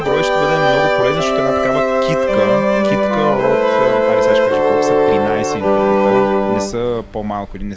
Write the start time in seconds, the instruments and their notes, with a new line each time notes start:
0.00 bassoon B3, trombone G4, violin D5 G5
1.16 bassoon C4, violin E5
1.73 violin C5
2.27 bassoon G3, violin D5
2.83 violin B4
3.09 trombone F4
3.38 bassoon A3, trombone E4, violin C5
4.48 bassoon D3, trombone F#4, violin A4
5.58 bassoon G3, trombone D4, violin G4 B4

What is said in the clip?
брой ще бъде много полезен, защото е една такава китка, mm-hmm. китка от, а, айде сега ще кажа колко са, 13 интервюта, не са по-малко или не,